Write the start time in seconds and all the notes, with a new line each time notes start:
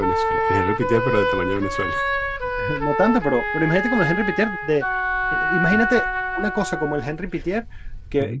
0.00 A4
0.79 B4
1.60 C#5
2.39 B4
2.79 A4
3.20 G#4
4.79 F#4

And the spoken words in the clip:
Venezuela. Es repetida, pero del tamaño de Venezuela. no tanto, pero, pero imagínate como el Henry Pitier de, eh, imagínate una cosa como el Henry Pitier que,